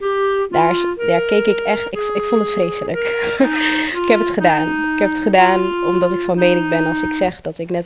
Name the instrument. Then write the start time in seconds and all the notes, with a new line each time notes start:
clarinet
0.00 G4
0.49 F4
0.96 A#4
1.92 G#4
2.92 A#4
3.40 D#4
3.92 F4
4.37 D#4
5.36 F4
6.34 D#4